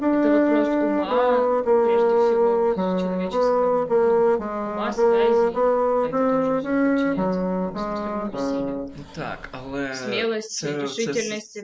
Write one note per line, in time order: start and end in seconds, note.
0.00 1.07 D4
1.07 1.63 B3
1.65 2.75 A#3
2.75 3.30 F#3
3.30 3.86 B3
3.88 4.38 A#3
4.38 4.94 G#3
4.95 5.51 A#3
5.53 6.09 B3
6.11 6.62 C4
6.62 7.16 C#4
7.16 7.71 F#3
7.73 8.29 G#3
8.32 8.87 C#3